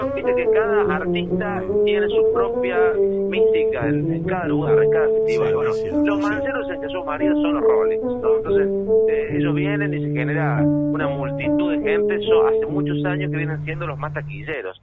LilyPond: \new Staff \with { instrumentName = "tuba" } { \time 4/4 \tempo 4 = 142 cis'8 b8 a8 gis8 fis8 f8 fis4 | gis4 a8 ais8 b8 a8 g4 | a4 d8 e8 fis8 d8 a4~ | a2 d'4 cis'4~ |
cis'4 d'4 a4 b8 a8 | g4 a4 d2~ | d4 d'4 cis'4 d'4 | gis4 a4 d2 | }